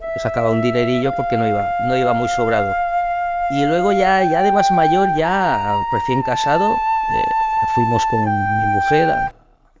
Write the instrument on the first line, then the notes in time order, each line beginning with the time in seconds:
flute
0.00 E5
1.03 F5
4.16 G5
5.22 A#5
6.22 A5
8.25 G5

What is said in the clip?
me sacaba un dinerillo porque no iba, no iba muy sobrado. Y luego ya, ya de más mayor, ya recién casado, eh, fuimos con mi mujer a,